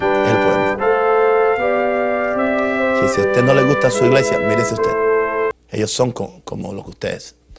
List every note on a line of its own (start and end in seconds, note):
0.00 0.77 G3
0.00 0.77 D4
0.00 0.79 B4
0.00 0.78 G5
0.79 1.57 A3
0.79 1.58 A4
0.79 1.58 C5
0.79 2.37 F5
1.57 2.34 B3
1.57 3.94 G4
1.57 2.78 D5
2.34 3.13 C4
2.34 3.13 E5
2.78 3.15 C5
3.13 3.92 G3
3.13 4.73 B4
3.13 3.92 D5
3.92 4.71 G#3
3.92 5.51 E4
3.92 4.73 E5
4.76 5.51 A3
4.76 5.51 A4
4.76 5.51 C5